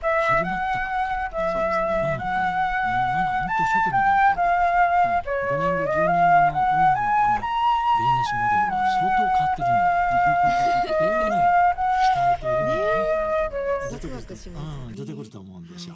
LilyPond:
\new Staff \with { instrumentName = "flute" } { \time 4/4 \tempo 4 = 138 e''4 fis''2 e''4~ | e''4 fis''2. | a''4 g''4 f''2 | cis''4. dis''8 f''4 fis''4 |
gis''4 ais''2 gis''4 | fis''2 f''2~ | f''4 dis''4 f''4 fis''4 | f''8 dis''2~ dis''8 cis''4 | }